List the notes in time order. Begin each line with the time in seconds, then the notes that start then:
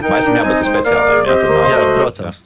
0.00 D#4 A#4 G5
0.24 D4
0.42 C4 D#5 G#5
0.62 G#3 C5 G5
0.83 A#3 A#4 D5 F5
1.08 G#4
1.24 C4 G4 C5 D#5
1.47 A#3
1.69 A3 F#4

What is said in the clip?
Bet maisam jābūt speciālajiem, jā. Jā, protams, jā.